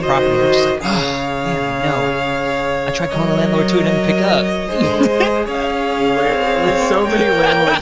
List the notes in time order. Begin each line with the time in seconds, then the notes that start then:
0.00 D#3 F#4 C5 D#5
0.78 C#3 G#4 C#5 F5
3.09 F#3 A#4 D#5
4.68 G#3 G#4 C5
5.45 C#4 C#5 F5
6.27 C4
7.02 A#3 A#4 G5